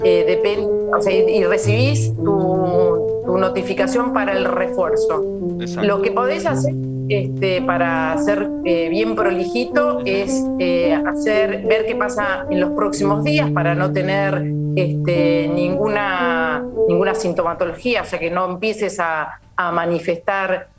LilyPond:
\new Staff \with { instrumentName = "tuba" } { \time 4/4 \tempo 4 = 111 a4 gis4 a4 a,4 | e4 a4 b4 c'4 | b4 a8 g8 f4 g4 | c2 c'4 d'4 |
e'4 f'4 b4 c'4 | d'4 g8 a8 b8 cis'8 d'4 | d1 | d'4 cis'4 b4 a4 | }